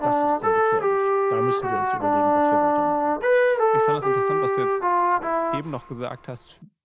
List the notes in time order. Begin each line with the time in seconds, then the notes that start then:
0.00 D4
0.42 A4
0.81 G4
1.62 F#4
2.00 D4
3.22 B4
3.59 A4
4.01 G4
4.81 F4
5.21 E4